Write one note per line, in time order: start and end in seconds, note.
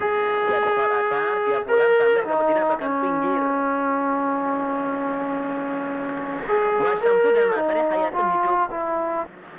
0.00 1.66 G#4
1.67 2.24 A#4
2.24 2.80 D#4
2.80 6.44 C#4
6.47 7.00 G#4
7.00 7.55 A#4
7.55 8.12 D#4
8.13 8.69 F4
8.71 9.27 E4